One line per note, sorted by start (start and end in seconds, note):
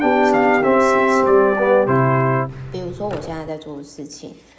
0.00 0.63 B3
0.00 0.62 D4
0.00 2.49 G4
0.00 0.31 G5
0.33 0.63 F5
0.63 1.25 C4
0.63 1.56 C4
0.63 1.25 E5
1.26 1.86 G3
1.26 1.86 D5
1.58 1.87 B3
1.86 2.48 C3
1.86 2.49 E4
1.86 2.48 C5